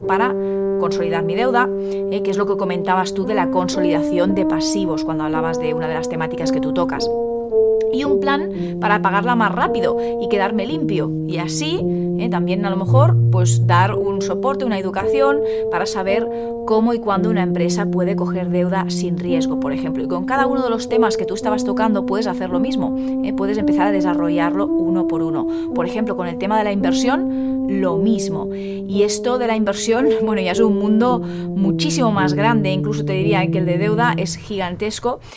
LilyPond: \new Staff \with { instrumentName = "tuba" } { \time 4/4 \tempo 4 = 56 g2. c'8 d'8 | dis'4 b4 c'8 ais8 a8 g8 | f4 ais4 dis4 f4 | ais,4 g4 a4 ais4 |
f2 c'4 b8 a8 | b4 c'4 d'4 e'4 | b4 c'4 g4 gis4 | a8 g8 f8 e8 d4 e4 | }